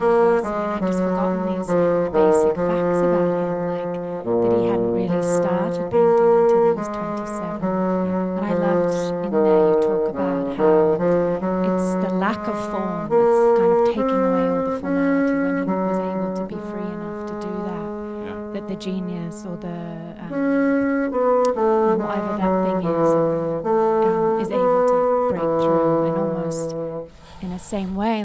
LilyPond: \new Staff \with { instrumentName = "bassoon" } { \time 4/4 \tempo 4 = 71 ais8 gis8 fis4 f8 dis8 f4~ | f4 ais,4 f4 ais4 | gis4 fis4 f4 dis4 | cis8 dis8 f8 fis4 gis4 ais8~ |
ais8 c'4 cis'4 fis4 gis8~ | gis1 | cis'4 b8 a8 gis8 fis8 e4 | a4 b4 e2 | }